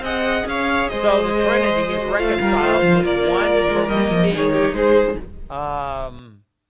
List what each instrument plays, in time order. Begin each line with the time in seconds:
0.00 cello C4, viola G#4, violin D#5 F#5
0.45 cello C#4, violin C#5 F5
0.88 cello G#3, violin C5 D#5
1.97 viola F#4
2.17 cello A3, viola F4, violin F5
2.40 cello G3, violin A#4
2.59 cello A3, violin C5
2.81 cello F3
3.03 cello A#3, violin A#4 D5
3.68 cello G#3
3.88 cello G3, viola A#3, violin D#5
4.10 cello F3
4.32 cello D#3, viola D#4, violin G#4 C#5
4.53 violin G4
4.72 cello G#3, violin G#4 C5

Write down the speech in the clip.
So, the Trinity is reconciled with one believing, um,